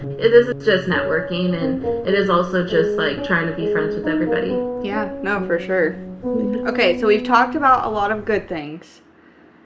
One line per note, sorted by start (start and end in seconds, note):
0.00 0.89 C#3
0.93 1.59 C#4
1.59 1.81 C4
1.83 2.05 A#3
2.05 2.25 G#3
2.25 2.68 F#3
2.68 3.13 G#3
3.16 3.59 C#4
3.59 4.03 G#3
4.03 4.25 D#4
4.26 4.48 A#3
4.48 4.91 B3
4.91 5.35 C#4
5.35 6.22 F#3
6.22 7.56 B3